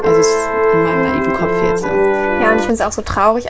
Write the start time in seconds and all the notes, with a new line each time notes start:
0.00 A3 E4 A4 C5
0.92 C4
1.15 G4
1.37 F3 A4
1.80 G3 D4 G4 B4
2.27 F4